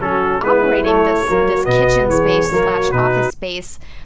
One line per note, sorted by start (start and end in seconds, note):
0.00 0.41 F#3
0.00 0.42 C#4
0.00 0.42 F#4
0.00 0.43 A4
0.41 0.83 G#3
0.41 0.85 B3
0.41 1.25 E4
0.41 0.83 B4
0.83 1.25 A3
0.83 1.27 A3
0.83 1.64 C#5
1.27 1.66 F#3
1.27 1.64 A#3
1.27 2.09 F#4
1.64 2.07 B2
1.64 2.47 B3
1.64 2.06 D#5
2.07 2.48 E3
2.07 2.50 G#4
2.07 2.91 C#5
2.51 2.92 F#3
2.51 2.92 A#3
2.51 3.30 F#4
2.91 3.30 B2
2.91 3.30 D#4
2.91 3.30 B4